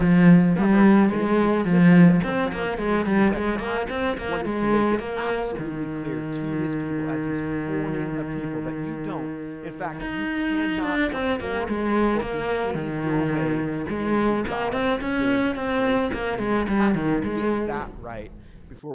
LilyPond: \new Staff \with { instrumentName = "cello" } { \time 4/4 \tempo 4 = 108 f4 g4 gis4 f4 | c'8 ais8 gis8 g8 gis8 ais8 c'8 ais8 | gis4 ais4 dis2~ | dis1~ |
dis2 dis'4. d'8 | c'8 ais8 gis4 ais4 dis4~ | dis4 gis4 ais8 c'8 cis'4 | c'4 ais8 gis8 g8 dis8 gis4 | }